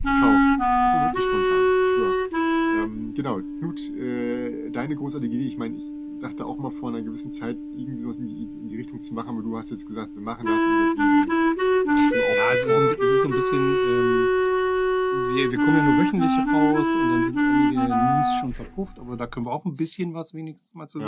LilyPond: \new Staff \with { instrumentName = "clarinet" } { \time 4/4 \tempo 4 = 104 cis'4 b4 fis'2 | e'4 d'2.~ | d'1~ | d'1~ |
d'2 e'4 d'8 e'8 | fis'8 d'8 b'4 a'8 g'8 fis'4~ | fis'2. d'4 | c'8 d'8 e'4 d'8. c'16 b4 | }